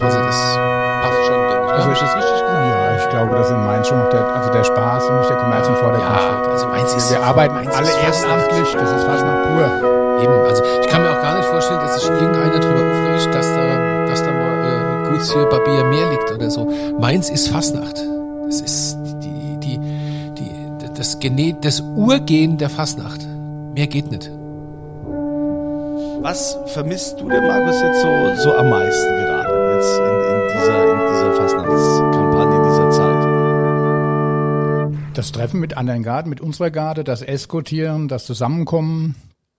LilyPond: <<
  \new Staff \with { instrumentName = "trumpet" } { \time 4/4 \tempo 4 = 55 dis''4. e''8 fis''4 dis''4~ | dis''2. e''4 | fis''4 dis''2 e''4~ | e''2 cis''4 fis''4~ |
fis''1~ | fis''1~ | fis''4 g''4 fis''4 e''4~ | e''4 d''2. | }
  \new Staff \with { instrumentName = "horn" } { \time 4/4 b'2 cis''4 b'4~ | b'2. ais'8 gis'8 | fis'2 b'2~ | b'2 a'2~ |
a'1~ | a'1~ | a'4 b'4 fis'4 b'4 | a'8 g'8 fis'2. | }
  \new Staff \with { instrumentName = "trombone" } { \time 4/4 fis'1~ | fis'2. e'4 | cis'4 b4 fis'4 gis'4~ | gis'2 e'4 d'4~ |
d'1~ | d'1~ | d'1 | cis'4 a2. | }
  \new Staff \with { instrumentName = "tuba" } { \time 4/4 b,4 b4 ais4 b4~ | b2. cis'4 | ais4 b2 e4~ | e2 a4 d'4~ |
d'4 d2.~ | d2. d'4 | cis'4 b4 a4 g4 | a4 d2. | }
>>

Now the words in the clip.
Also das passt schon, denke ich. Oder? Also Habe ich das richtig gesagt? Ja, ich glaube, dass in Mainz schon noch der, also der Spaß und nicht der Kommerz im Vordergrund ja, steht. also Mainz wir, ist- wir arbeiten Mainz alle ehrenamtlich, das Ja, ist fast eben. nach pur. Eben, also ich kann mir auch gar nicht vorstellen, dass sich irgendeiner drüber aufregt, dass da, dass da mal äh, Gutsje Barbier mehr liegt oder so. Mainz ist Fasnacht. Das ist die, die, die, das Gene, das Urgehen der Fasnacht. Mehr geht nicht. Was vermisst du denn, Markus, jetzt so, so am meisten gerade, jetzt in, in dieser, in dieser Fastnachtskampagne, in dieser Zeit? Das Treffen mit anderen Garden, mit unserer Garde, das Eskortieren, das Zusammenkommen,